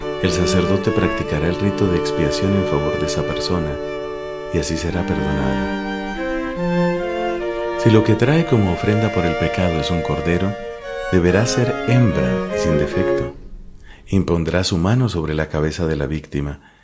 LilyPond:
<<
  \new Staff \with { instrumentName = "violin" } { \time 4/4 \tempo 4 = 144 d''2 cis''4 d''4~ | d''1~ | d''2.~ d''8. g''16~ | g''2.~ g''8. a''16~ |
a''8. f''4 d''2 f''16~ | f''1~ | f''2 fis''4 gis''8 fis''8 | f''4 dis''2 cis''4 | }
  \new Staff \with { instrumentName = "violin" } { \time 4/4 a'1~ | a'1~ | a'2.~ a'8. ais'16~ | ais'2~ ais'8. c''4~ c''16~ |
c''4.~ c''16 ais'2 d''16~ | d''1~ | d''2 cis''4 dis''4~ | dis''8 cis''4. c''4 gis'4 | }
  \new Staff \with { instrumentName = "viola" } { \time 4/4 fis'2 e'4 fis'4~ | fis'1~ | fis'2.~ fis'8. d'16~ | d'2~ d'8. e'4 f'16~ |
f'2.~ f'8. ais'16~ | ais'1~ | ais'2. gis'4~ | gis'8 ais'16 b'16 ais'4 gis'8 fis'8 f'4 | }
  \new Staff \with { instrumentName = "cello" } { \time 4/4 d8 e8 fis8 g8 a4 d4~ | d1~ | d2.~ d8. g16~ | g2~ g8. c'4 f16~ |
f8. a4 ais2~ ais16~ | ais1~ | ais2. c'4 | cis'4 fis4 gis4 cis4 | }
>>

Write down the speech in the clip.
el sacerdote practicará el rito de expiación en favor de esa persona, y así será perdonada. Si lo que trae como ofrenda por el pecado es un cordero, deberá ser hembra y sin defecto. Impondrá su mano sobre la cabeza de la víctima